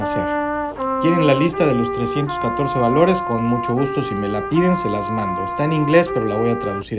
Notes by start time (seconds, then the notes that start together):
0.00 D4
0.76 C4
1.52 G4
2.26 F4
3.76 G4
4.54 F4
6.06 G4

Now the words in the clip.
hacer. ¿Quieren la lista de los 314 valores? Con mucho gusto, si me la piden, se las mando. Está en inglés, pero la voy a traducir